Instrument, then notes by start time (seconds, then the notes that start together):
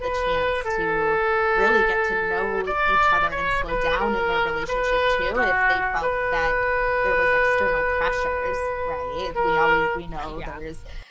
oboe
0.00 B4
0.64 A4
2.65 D5
3.30 C#5
3.67 B4
3.99 A#4
4.68 B4
5.35 F#4
6.01 B4
9.34 A#4